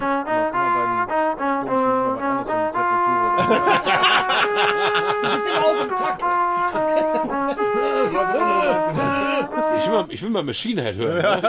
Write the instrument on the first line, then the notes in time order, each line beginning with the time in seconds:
trombone
0.00 C#4
0.26 D#4
0.53 F4
1.09 D#4
1.39 C#4
1.67 C4
2.18 C#4
2.48 D#4
2.74 F4
3.85 F#4
4.40 G#4
5.89 F#4
6.21 F4
6.73 D#4
7.29 C#4
7.57 G#4
8.14 F#4
8.38 F4
8.67 D#4
8.95 C#4
9.51 D#4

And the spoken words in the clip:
hör mal, können wir beim Bumsen nicht mal was anderes hören wie Sepultura oder Du bist immer aus dem Takt. Das war so unromantisch. Ich will mal, ich will mal Machine Head hören.